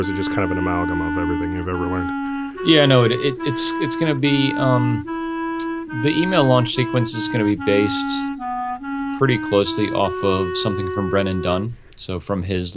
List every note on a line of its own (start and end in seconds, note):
0.00 1.67 D4
1.69 2.53 C#4
2.54 3.36 F#4
3.36 4.20 E4
4.20 5.04 D4
5.04 5.86 E4
5.86 6.69 D#4
6.73 7.10 E4
7.10 7.52 D#4
7.57 8.37 C#4
8.37 8.79 B3
8.79 9.20 C#4
9.22 9.62 D#4
9.62 10.01 E4
10.01 11.67 F#4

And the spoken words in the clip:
is it just kind of an amalgam of everything you've ever learned? Yeah, no, it, it it's it's going to be um, the email launch sequence is going to be based pretty closely off of something from Brennan Dunn. So from his